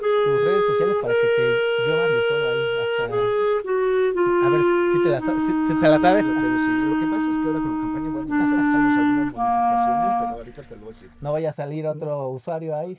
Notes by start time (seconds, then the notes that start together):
0.00 G#4
1.04 A#4
3.09 G#4
3.64 F#4
4.13 F4
5.17 D#4
8.27 D4
9.34 A#3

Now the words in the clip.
tus redes sociales para que te lluevan de todo ahí hasta... A ver si te la, si, se la sabes. Lo, tengo, sí. lo que pasa es que ahora con la campaña, bueno, ya sabes, hicimos algunas modificaciones, pero ahorita te lo voy a decir. No vaya a salir otro usuario ahí.